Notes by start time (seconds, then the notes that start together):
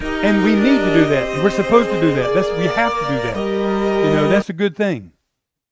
0.00 D#4 G4 A#4 D#5
0.57 D4
1.07 C4 C5
1.64 G#4
2.22 A#3 D5
2.78 A#4
3.33 G3 G4 A#4 D#5